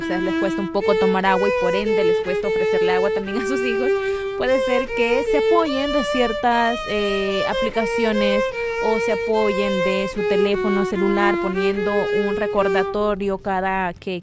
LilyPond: \new Staff \with { instrumentName = "violin" } { \time 4/4 \tempo 4 = 148 e'2 a'4 b'4~ | b'8 a'4 gis'8 a'2 | g'2. c''4 | ais'4 a'4 d''2 |
dis''2 d''8 c''8 ais'4 | c''4 ais'2 c''4~ | c''4 gis'4 fis'4 f'4~ | f'8 g'8 gis'2 g'4 | }